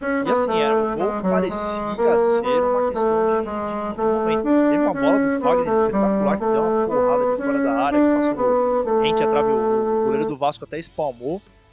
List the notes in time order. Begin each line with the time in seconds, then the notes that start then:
0.01 C#4
0.25 B3
0.47 A3
0.98 G#3
1.22 F#3
1.48 G#3
1.96 A#3
2.42 B3
2.94 A3
3.44 G#3
3.96 A3
4.43 D4
4.93 C#4
5.40 B3
5.64 A3
5.92 G3
6.39 A3
6.88 B3
7.37 C#4
7.90 D4
8.36 B3
8.84 A3